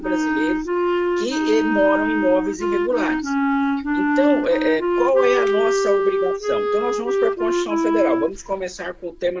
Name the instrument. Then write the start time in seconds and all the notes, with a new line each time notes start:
clarinet
0.00 D#4
0.64 F4
1.27 D#4
2.58 F4
2.90 D#4
3.21 C#4
3.82 D4
4.48 D#4
4.78 F4
5.13 G4
6.39 G#4
7.03 G4
7.36 F4
7.66 E4